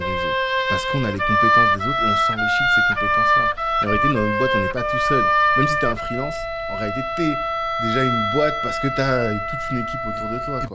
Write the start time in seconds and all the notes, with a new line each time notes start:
0.00 C5
1.18 D5
1.79 E5
2.37 F5
2.95 D5
3.56 E5
3.86 D5
4.14 C5
4.76 D5
5.95 E5